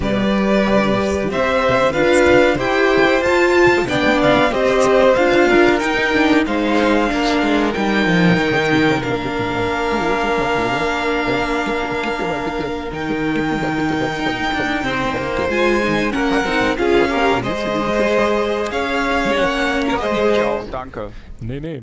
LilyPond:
<<
  \new Staff \with { instrumentName = "violin" } { \time 4/4 \tempo 4 = 93 d''2 e''4 f''4 | g''4 a''4 g''8 f''8 dis''4 | f''4 g''4 f''2 | g''2 f''2~ |
f''1 | g''1 | gis''4 fis''4 f''4 dis''4~ | dis''4 f''4 fis''8. ais'16 dis''4 | }
  \new Staff \with { instrumentName = "violin" } { \time 4/4 b'2 c''4 b'4 | c''2 d''4 c''4~ | c''8 ais'4. c''4 ais'4~ | ais'1~ |
ais'1~ | ais'2. c''4~ | c''4 ais'4 gis'8 ais'8 c''4~ | c''4 cis''2 c''4 | }
  \new Staff \with { instrumentName = "viola" } { \time 4/4 g'2. f'4 | g'4 f'4 d'4 g'4 | f'4 dis'8 d'8 dis'4 d'4 | dis'2 d'2~ |
d'1 | dis'1 | f'8 dis'8 cis'8 dis'8 f'8 g'8 gis'4~ | gis'2 cis'4 gis'4 | }
  \new Staff \with { instrumentName = "cello" } { \time 4/4 g2 c'4 d'4 | e'4 f'4 b4 c'4 | d'4 dis'4 gis4 ais8 gis8 | g8 f8 dis4 ais2~ |
ais1 | dis2 dis'8 d'8 c'8 ais8 | gis4 ais8 c'8 cis'4 gis4~ | gis4 cis'4 ais4 gis4 | }
>>